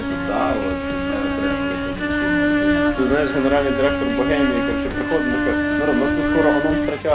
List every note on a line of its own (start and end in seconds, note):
0.00 1.97 C#4
1.98 2.93 D4
2.93 4.90 C#4
4.93 6.89 D4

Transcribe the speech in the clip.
що да, от ми отримали повноцінну. Це знаєш, генеральний директор Богемії, коротше, приходить і каже, народ, у нас тут скоро анонс третьої